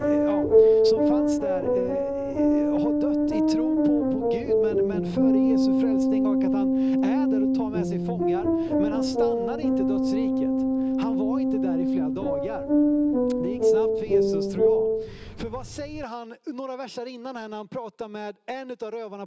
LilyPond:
\new Staff \with { instrumentName = "tuba" } { \time 4/4 \tempo 4 = 128 d'4 a4 d'4 cis'8 b8 | cis'4 d'2 dis'4 | d'8 c'8 ais8 a8 g8 f8 c'4~ | c'1~ |
c'8 f4 f'8 e'8 d'8 c'8 ais8~ | ais8 c'2.~ c'8~ | c'2 cis'4 d'4 | b4 a4 g4 a4 | }